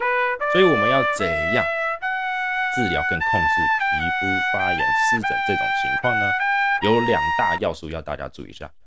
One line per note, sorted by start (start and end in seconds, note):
0.00 0.39 B4
0.39 1.19 D5
1.19 1.99 E5
2.01 3.19 F#5
3.19 3.79 A5
3.80 3.99 G5
3.99 4.59 F#5
4.59 4.78 G5
4.78 5.18 A5
5.22 6.02 G5
6.03 6.39 F#5
6.39 6.79 G5
6.81 7.58 A#5